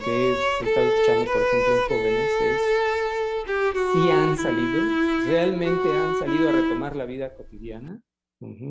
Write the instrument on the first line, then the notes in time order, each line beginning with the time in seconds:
violin
0.00 C#5
0.64 A4
1.26 B4
1.88 A4
3.47 G4
3.74 F#4
4.37 E4
5.64 F#4
6.26 E4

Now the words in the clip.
que he estado escuchando, por ejemplo, en jóvenes es si han salido, realmente han salido a retomar la vida cotidiana,